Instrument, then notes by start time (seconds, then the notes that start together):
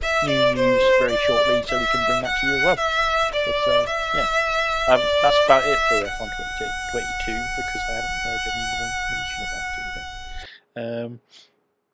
violin
0.02 E5
0.27 D5
0.55 C5
1.08 D5
1.68 E5
2.24 F#5
2.76 E5
3.33 D5
3.86 E5
4.94 D5
5.48 E5
6.04 F#5